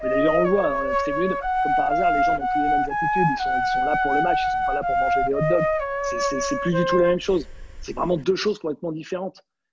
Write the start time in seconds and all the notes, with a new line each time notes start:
0.00 D#5
0.44 C#5
1.41 F#5
1.89 F5
2.38 F#5
2.89 G#5
3.37 F#5
4.81 F5
5.32 D#5
5.79 C#5
6.71 C5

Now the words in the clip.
Mais d'ailleurs, on le voit dans la tribune, comme par hasard, les gens n'ont plus les mêmes attitudes. Ils sont, ils sont là pour le match, ils sont pas là pour manger des hot dogs. C'est plus du tout la même chose. C'est vraiment deux choses complètement différentes.